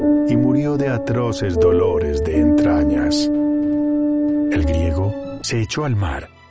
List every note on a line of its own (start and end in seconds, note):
0.00 0.76 D4
0.76 1.53 C#4
1.53 2.31 A3
2.33 4.62 D4
4.62 5.40 C#4